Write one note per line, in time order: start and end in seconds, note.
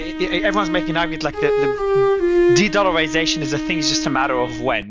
0.00 1.33 D#4
1.33 1.77 G#4
1.77 2.19 G4
2.19 2.64 F4
2.66 4.82 D#4